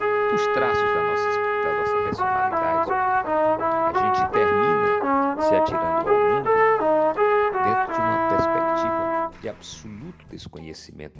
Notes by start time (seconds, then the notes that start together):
0.00 G#4
2.18 F#4
2.52 E4
2.89 F#4
3.25 D#4
3.59 E4
3.94 F#4
4.33 G#4
5.02 C#4
5.36 D#4
5.70 E4
6.06 G#4
6.45 A4
6.80 D#4
7.16 G#4
7.52 F#4
7.88 E4